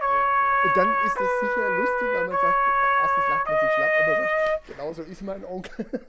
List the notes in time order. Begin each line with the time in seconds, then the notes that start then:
0.00 C#5
1.16 B4
2.31 C#5
3.46 D#5